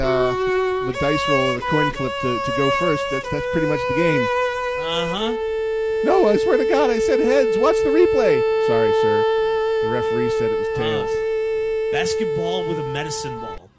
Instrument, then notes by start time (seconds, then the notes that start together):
violin
0.04 F#4
0.93 C#5
1.60 B4
1.94 C#5
3.23 B4
5.18 A4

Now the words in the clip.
uh, the dice roll or the coin flip to, to go first, that's that's pretty much the game. Uh huh. No, I swear to God, I said heads. Watch the replay. Sorry, sir. The referee said it was tails. Basketball with a medicine ball,